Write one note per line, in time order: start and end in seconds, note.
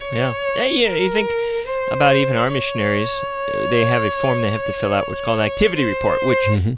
0.00 0.82 C#5
0.84 1.64 A#4
1.64 2.47 C5
2.47 5.75 C#5
5.75 6.57 C5